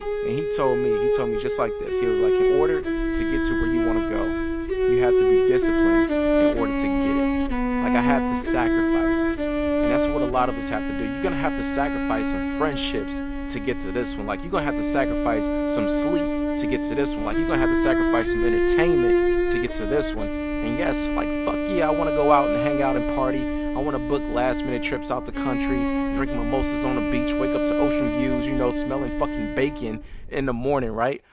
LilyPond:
\new Staff \with { instrumentName = "viola" } { \time 4/4 \tempo 4 = 64 gis'2 fis'4 e'4~ | e'4 fis'4 e'8 d'8 cis'4 | b4 e'4 d'4 cis'4~ | cis'2.~ cis'8 d'8~ |
d'2~ d'8 e'4 f'8~ | f'4 dis'8 d'2~ d'8~ | d'2. cis'4 | d'1 | }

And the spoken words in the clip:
And he told me, he told me just like this. He was like, in order to get to where you want to go, you have to be disciplined in order to get it. Like I had to sacrifice. And that's what a lot of us have to do. You're going to have to sacrifice some friendships to get to this one. Like you're going to have to sacrifice some sleep to get to this one. Like you're gonna have to sacrifice some entertainment to get to this one. And yes, like fuck yeah, I want to go out and hang out and party. I want to book last minute trips out the country, drink mimosas on the beach, wake up to ocean views, you know, smelling fucking bacon in the morning, right?